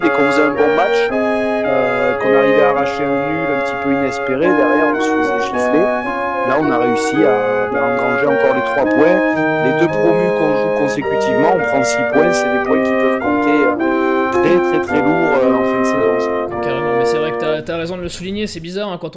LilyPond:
<<
  \new Staff \with { instrumentName = "trumpet" } { \time 4/4 \tempo 4 = 109 f''4 g''4 gis''4 f''4 | dis''4 f''2. | gis''4 fis''4 gis''2 | fis''2 f''4 g''4 |
gis''4 g''4 gis''2 | ais''4 f''4 g''4 dis''4 | f''4 g''4 gis''8 g''8 f''4 | dis''2 d''2 | }
  \new Staff \with { instrumentName = "horn" } { \time 4/4 cis''2 dis''4. cis''8 | c''4 cis''2. | ais'2 dis''4 cis''8 c''8 | ais'4 c''4 cis''2 |
c''4 ais'4 c''2 | dis''4 d''2 c''4 | ais'4 g'4 f'4 g'4~ | g'4 f'2. | }
  \new Staff \with { instrumentName = "trombone" } { \time 4/4 gis'4 ais'4 gis'2~ | gis'1 | f'4 fis'2 f'4 | fis'4 gis'2 ais'8 f'8 |
dis'1 | ais'2 g'2 | f'4 c'2 d'4 | c'2 ais2 | }
  \new Staff \with { instrumentName = "tuba" } { \time 4/4 cis'4 ais4 c'4 cis'4 | gis4 cis'2. | d'4 dis'8 cis'8 b4 cis'4 | dis'4 gis4 cis'4 ais4 |
dis'4 dis4 gis2 | g8 gis8 ais4 b4 c'4 | d'4 e'4 f'4 b4 | c'4 a4 ais2 | }
>>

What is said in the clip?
Dès qu'on faisait un bon match, euh, qu'on arrivait à arracher un nul un petit peu inespéré. Derrière, on se faisait gifler. Là, on a réussi à ben, engranger encore les trois points. Les deux promus qu'on joue consécutivement, on prend six points. C'est des points qui peuvent compter euh, très très très lourd euh, en fin de saison. Ça. Carrément, mais c'est vrai que tu as, raison de le souligner, c'est bizarre hein, quand